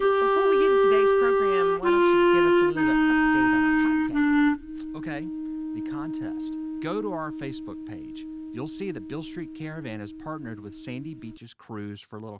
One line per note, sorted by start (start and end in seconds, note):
0.00 1.80 G4
1.82 2.73 F4
2.73 4.09 D#4
4.11 4.55 D4
4.55 11.37 D#4